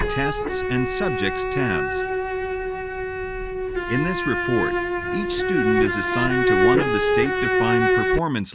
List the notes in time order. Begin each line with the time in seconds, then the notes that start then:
0.00 G#4
0.48 F#4
3.75 F4
5.38 F#4
5.86 F4
6.29 F#4
6.80 G#4
7.24 F#4